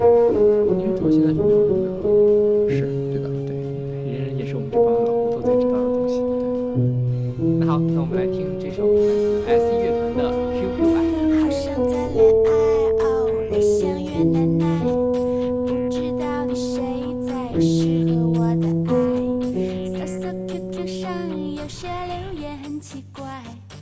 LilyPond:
\new Staff \with { instrumentName = "tuba" } { \time 4/4 \tempo 4 = 89 ais8 gis8 fis8 dis8 gis8 fis8 gis4 | cis2. ais4 | b2 b,4 e4 | fis4 gis4 ais4 b4 |
e'8 dis'8 cis'8 b8 a2 | gis8 fis8 e4 b2~ | b2 e2 | b4 fis2. | }